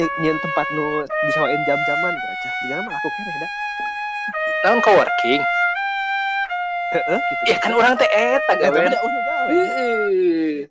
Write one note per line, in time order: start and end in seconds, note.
0.00 1.06 C#5
1.09 1.45 D#5
1.45 2.16 F5
2.16 2.88 F#5
2.89 4.33 G#5
4.33 5.05 D#5
5.06 5.75 F5
5.75 6.47 G5
6.49 7.94 F5
7.95 8.67 D#5
8.69 10.12 F5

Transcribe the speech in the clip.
nyen tempat nu disewain jam-jaman kira cah. Jika mah laku keneh da. Non coworking. Heeh gitu. Ya kan orang teh eta Ya, tapi gawean. da udah gawe. Heeh,